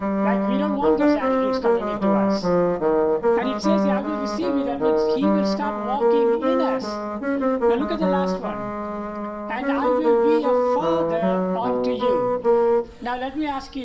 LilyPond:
\new Staff \with { instrumentName = "bassoon" } { \time 4/4 \tempo 4 = 150 g2 dis8 d'8 c'4 | ais8 gis8 g4 f4 dis4 | ais8 gis8 g4 gis4 cis4 | dis4 g4 gis4 ais4 |
c'4 gis4 cis'8 c'8 ais8 gis8 | fis4 gis2. | cis'8 b8 ais4 b4 e4 | fis4 b,4 b4 ais4 | }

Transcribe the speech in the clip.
Like we don't want those attitudes coming into us. And it says, I will receive you. That means he will start walking in us. Now look at the last one. And I will be a father unto you. Now let me ask you,